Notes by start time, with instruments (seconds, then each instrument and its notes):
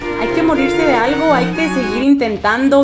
0.00 cello A#2, viola D4, violin F4 A#4
0.25 cello C3, viola D#4
0.52 cello D3, viola F4, violin A#4 F5
1.02 cello D#3, viola D#4, violin F#5
1.28 cello F3
1.52 violin F#4 G#5
1.58 cello F#3
1.84 cello G#3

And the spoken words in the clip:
hay que morirse de algo, hay que seguir intentando.